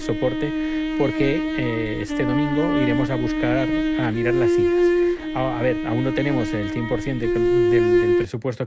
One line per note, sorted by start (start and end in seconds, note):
0.00 2.07 D#4
2.07 3.08 D4
3.08 4.12 D#4
4.13 5.17 F4
5.18 7.23 D#4
7.23 8.25 F4